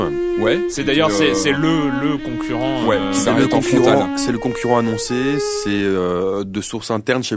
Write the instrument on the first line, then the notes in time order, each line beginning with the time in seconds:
viola
0.00 F4
0.76 D#4
1.45 C#4
2.18 D#4
2.89 C#4
3.26 D#4
3.62 F4
3.97 C#4
4.35 A#4
5.08 G#4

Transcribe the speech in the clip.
ouais. Ouais. C'est d'ailleurs est, c'est euh, c'est le le concurrent. Ouais, euh, C'est le concurrent, c'est le concurrent annoncé, c'est euh, de sources internes chez